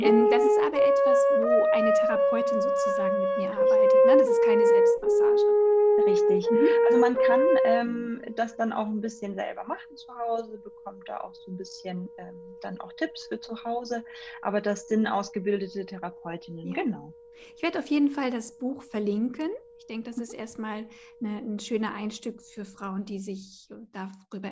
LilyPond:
\new Staff \with { instrumentName = "horn" } { \time 4/4 \tempo 4 = 84 gis'4 cis''4 dis''4 cis''4~ | cis''4 c''4 ais'4 gis'4~ | gis'4 ais'4 c''4 ais'4~ | ais'1~ |
ais'1~ | ais'1~ | ais'1~ | ais'1 | }